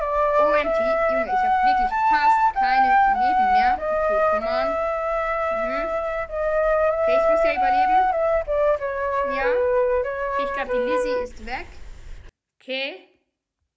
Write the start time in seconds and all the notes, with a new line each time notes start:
0.00 D5
0.63 E5
1.26 F#5
1.89 A5
2.55 G5
3.14 F#5
3.77 D#5
4.40 E5
6.28 D#5
6.90 E5
7.53 F#5
8.12 E5
8.47 D5
8.79 C#5
9.41 B4
10.03 C#5
10.67 B4